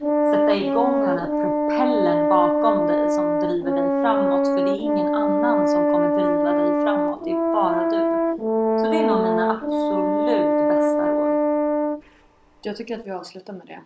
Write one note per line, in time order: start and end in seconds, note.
0.00 0.59 D4
0.59 1.19 C#4
1.21 3.60 D4
3.60 4.78 C#4
4.78 7.18 D4
7.21 8.38 E4
8.38 9.58 A3
9.61 12.01 D4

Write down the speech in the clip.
sätta igång den här propellen bakom dig som driver dig framåt. För det är ingen annan som kommer driva dig framåt, det är bara du. Så det är nog mina absolut bästa råd. Jag tycker att vi avslutar med det.